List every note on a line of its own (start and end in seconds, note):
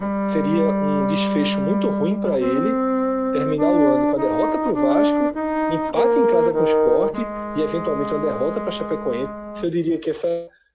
0.00 2.37 G3
2.39 3.56 C4
3.56 4.16 D4
4.16 4.73 D#4
4.73 5.33 D4
5.34 5.93 D#4
5.94 6.52 A#3
6.52 7.12 D#3
7.13 9.65 G#3